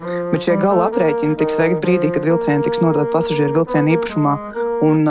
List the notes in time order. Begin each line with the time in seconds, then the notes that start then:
0.00 F3
0.47 G3
0.68 A3
0.91 A#3
1.36 D#3
1.81 F3
2.27 A#3
3.65 B3
3.87 A#3
4.08 G#3
4.53 A#3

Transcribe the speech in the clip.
Bet šie gala aprēķini tiks veikti brīdī, kad vilcieni tiks nodot pasažieru vilcienu īpašumā, un